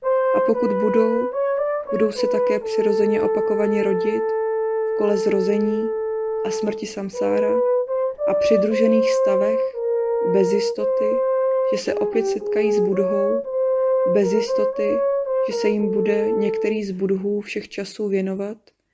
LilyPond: \new Staff \with { instrumentName = "horn" } { \time 4/4 \tempo 4 = 114 c''4 b'4. cis''8 d''8 cis''8 | b'4 a'2.~ | a'1~ | a'4. b'4. c''8 d''8~ |
d''8 c''2 ais'4.~ | ais'8 c''2 gis'8 g'8 gis'8~ | gis'8 cis''4 c''4. ais'8 c''8 | cis''4 c''8 ais'8 a'2 | }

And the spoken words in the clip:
a pokud budou, budou se také přirozeně opakovaně rodit v kole zrození a smrti samsára a přidružených stavech, bez jistoty, že se opět setkají s budhou, bez jistoty, že se jim bude některý z budhů všech časů věnovat,